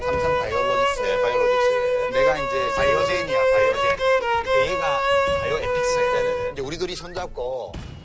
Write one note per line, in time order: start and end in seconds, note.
0.00 0.47 B4
0.51 0.96 C#5
0.96 2.11 B4
2.11 2.34 C5
2.35 3.27 C#5
3.27 3.73 C5
3.73 3.96 C#5
3.98 4.21 C5
4.21 4.44 A#4
4.45 4.67 C5
4.67 5.60 C#5
5.61 6.54 B4